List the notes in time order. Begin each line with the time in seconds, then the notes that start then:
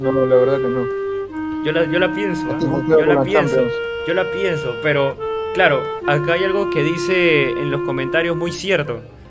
0.00 G4
1.29 D#4
3.41 A#4
5.17 A4
6.01 F4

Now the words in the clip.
No, la verdad que no. Yo la, yo la pienso, ¿eh? yo la pienso, yo la pienso, pero claro, acá hay algo que dice en los comentarios muy cierto,